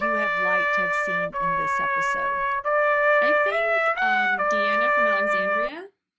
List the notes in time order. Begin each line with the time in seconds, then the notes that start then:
0.00 D5
1.32 C#5
2.64 D5
3.51 E5
3.96 F#5
4.38 D5